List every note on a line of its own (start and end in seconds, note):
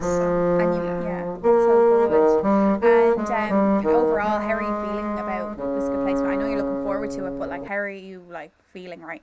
0.00 1.38 F3
1.43 2.08 A#3
2.08 2.42 D#3
2.42 2.77 G3
2.81 3.16 A#3
3.16 3.49 G#3
3.49 3.82 G3
3.82 4.17 D#3
4.22 5.56 G#3
5.56 7.65 C#3